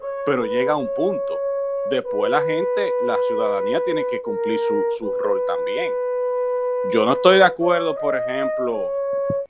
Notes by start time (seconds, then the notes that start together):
0.00 C#5
0.39 B4
0.76 C#5
2.04 B4
4.24 A#4
5.01 B4
7.60 C#5
7.96 D#5
8.71 C#5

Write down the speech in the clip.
pero llega a un punto. Después la gente, la ciudadanía tiene que cumplir su, su rol también. Yo no estoy de acuerdo, por ejemplo,